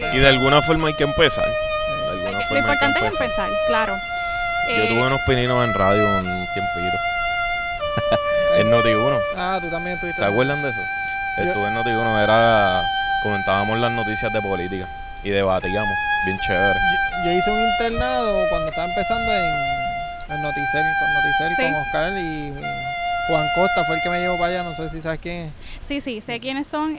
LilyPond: \new Staff \with { instrumentName = "violin" } { \time 4/4 \tempo 4 = 77 f''4 dis''2 f''4 | dis''4 f''2 e''4 | f''2 d''2 | g''1~ |
g''1 | gis''4 g''4 f''4 dis''4 | f''2 g''2~ | g''4 f''2. | }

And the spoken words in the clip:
feo. Y de alguna forma hay que empezar. De alguna hay que- forma lo importante hay es empezar, claro. Yo Eh, tuve unos pininos en radio un tiempito. eh, En Noti1. Ah, tú también tuviste. ¿Se acuerdan de eso? Yo- Estuve en Noti1, era... Comentábamos las noticias de política y debatíamos. Bien chévere. Yo, yo hice un internado cuando estaba empezando en, en Noticel, con Noticel, Sí. con Oscar y, y Juan Costa fue el que me llevó para allá, no sé si sabes quién es. Sí, sí, sé quiénes son.